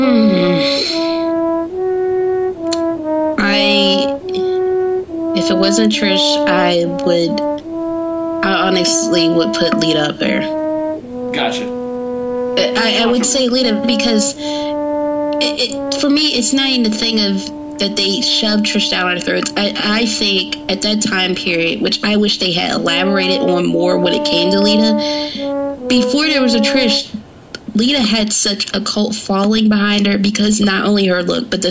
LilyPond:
\new Staff \with { instrumentName = "horn" } { \time 4/4 \tempo 4 = 71 cis'4 e'4 fis'4 e'8 dis'8 | cis'4 fis'4 e'4 d'4 | cis'8 d'8 e'2. | dis'4 b2. |
cis'4 d'4. cis'8 d'4~ | d'1~ | d'2. cis'4 | d'2 cis'8 b8 cis'4 | }